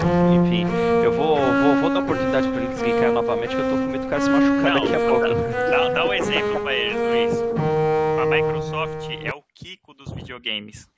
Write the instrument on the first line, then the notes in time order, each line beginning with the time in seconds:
double bass
0.00 F3
0.68 A#3
1.39 C#4
2.11 C4
2.76 A#3
3.46 C4
4.13 C#4
4.85 A#3
5.51 B3
6.23 G#3
6.91 A#3
7.57 D#3